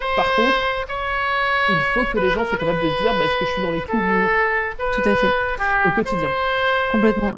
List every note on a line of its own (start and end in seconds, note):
0.00 0.86 C5
0.88 2.15 C#5
2.15 2.37 B4
2.37 2.58 A#4
2.58 3.87 B4
3.88 4.74 A4
4.78 5.58 B4
5.58 6.01 G4
6.05 7.33 C5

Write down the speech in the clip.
Par contre, il faut que les gens soient capables de se dire, bah, est-ce que je suis dans les clous, oui ou non, Tout à fait. au quotidien. Complètement.